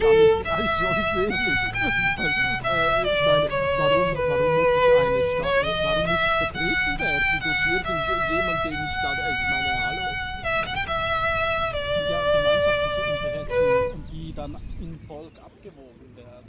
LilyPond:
\new Staff \with { instrumentName = "violin" } { \time 4/4 \tempo 4 = 138 a'4 e''2 fis''4 | g''4 fis''4 e''4 d''4 | cis''4. b'2~ b'8~ | b'8 cis''8 dis''4 e''4 fis''4 |
g''4 fis''4 e''2 | fis''1 | e''8 fis''16 g''16 e''2 d''4~ | d''2. b'4 | }